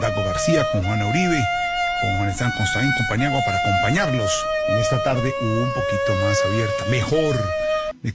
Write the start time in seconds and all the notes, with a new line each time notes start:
0.00 D#5
0.82 F5
2.36 F#5
3.18 F5
3.96 D#5
5.14 C#5
7.13 D#5